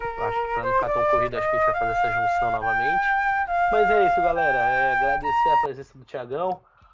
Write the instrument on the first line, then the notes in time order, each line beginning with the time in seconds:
flute
0.00 A#4
0.62 C5
0.86 D5
1.32 D#5
1.73 F5
2.60 G5
3.46 F5
4.34 G5
5.23 A#5